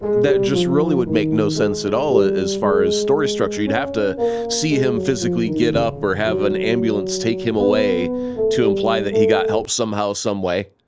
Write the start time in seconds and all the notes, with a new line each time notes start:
0.01 G#3
0.26 G3
0.54 F3
1.06 D#3
1.55 G#3
2.10 G3
2.61 G#3
3.65 C#4
4.18 A#3
4.70 G#3
4.94 F#3
5.20 F3
5.46 D#3
5.74 C#3
6.26 F#3
7.58 B3
8.36 A3
8.61 G3
9.11 A3